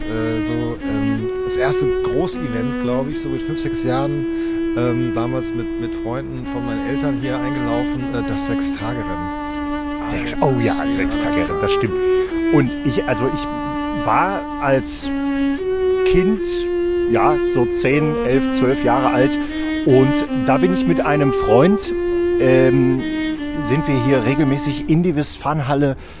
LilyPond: \new Staff \with { instrumentName = "viola" } { \time 4/4 \tempo 4 = 77 dis'4 cis'8 fis'4. b4 | e'1~ | e'16 cis'4 d'4 cis'4 d'8.~ | d'4~ d'16 cis'4 d'8 g'8 fis'8 e'16~ |
e'16 d'2. cis'8. | fis'4 f'2 ais8 c'8 | d'4 dis'8 d'8 c'4 g'4 | f'4. dis'8 d'2 | }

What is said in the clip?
Äh, so ähm, das erste Großevent, glaube ich, so mit fünf, sechs Jahren. Ähm, damals mit, mit Freunden von meinen Eltern hier eingelaufen, äh, das Sechs-Tage-Rennen. Sechs, Alter oh ja, Schwede, sechs war das das stimmt. Und ich, also ich war als Kind, ja, so 10, 11, 12 Jahre alt und da bin ich mit einem Freund, ähm, sind wir hier regelmäßig in die Westfalenhalle